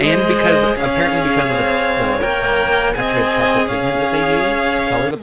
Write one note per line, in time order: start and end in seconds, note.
0.00 0.75 G#3
0.00 2.20 G#4
0.00 0.77 C5
0.00 0.75 D#5
0.76 1.47 C#4
0.76 2.97 C#5
0.76 2.21 F5
1.47 2.21 C4
2.21 2.95 A#3
2.21 2.94 A#4
2.21 2.94 G5
2.94 3.66 C4
2.94 5.11 G#4
2.94 3.67 D#5
2.94 3.67 G#5
3.66 5.11 C#4
3.66 5.11 C#5
3.66 5.11 F5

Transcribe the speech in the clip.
And because apparently because of the the um, activated charcoal pigment that they use to color the Hmm.